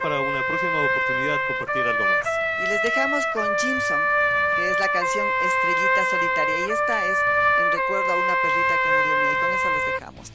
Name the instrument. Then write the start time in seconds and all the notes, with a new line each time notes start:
trumpet
0.00 C5
1.67 D5
2.25 E5
3.36 D5
5.01 C5
6.69 D5
7.76 C5